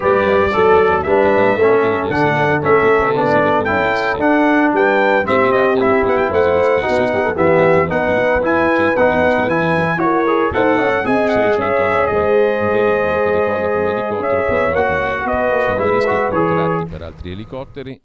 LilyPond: <<
  \new Staff \with { instrumentName = "trumpet" } { \time 4/4 \tempo 4 = 114 d''2 e''2 | fis''4 e''4 d''4 g''4 | fis''4 g''4 e''8 dis''8 e''8 fis''16 g''16 | fis''2 e''4 fis''4 |
gis''4 fis''4 gis''4 cis''4 | fis''4 gis''8 fis''8 e''4 dis''4~ | dis''2. e''4 | fis''4 dis''4 e''4 cis''4 | }
  \new Staff \with { instrumentName = "horn" } { \time 4/4 b'4 a'4 b'4 a'4~ | a'1~ | a'4 b'4 g'2 | c''4 fis'8 g'16 a'16 g'4 b'4~ |
b'2. ais'4 | c''8 cis''8 dis''4 cis''4 c''4~ | c''2. cis''4~ | cis''4 b'2. | }
  \new Staff \with { instrumentName = "trombone" } { \time 4/4 g'4 a'4 d'4 cis'4 | d'4 cis'4 d'4 e'4 | d'2 c'4 e'4~ | e'4 dis'4 b4 dis'4 |
e'4 dis'4 e'4 fis'8 gis'8 | a'4 gis'2.~ | gis'1 | fis'2 e'8 fis'8 gis'4 | }
  \new Staff \with { instrumentName = "tuba" } { \time 4/4 g4 fis4 g4 a4 | d4 a4 b4 cis'4 | d'4 g4 c'4. b8 | a4 b4 e4 b4 |
e'4 b4 e4 e'4 | dis'8 cis'8 c'8. gis16 cis'4 gis4~ | gis2. cis'8 b8 | ais4 b8 ais8 gis4 e4 | }
>>